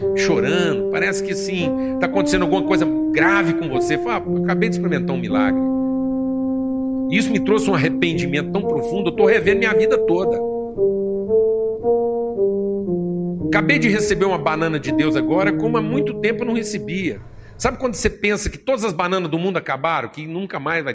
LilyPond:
\new Staff \with { instrumentName = "tuba" } { \time 4/4 \tempo 4 = 113 g2. c'4 | d'4 dis'4 e'4 f'4 | f2 c'2~ | c'2.~ c'16 f8.~ |
f16 ais4 a8 g8 a4 ais8.~ | ais16 g4 a4 ais4 g8.~ | g16 f4 dis4 gis4.~ gis16 | dis'4 dis4 gis2 | }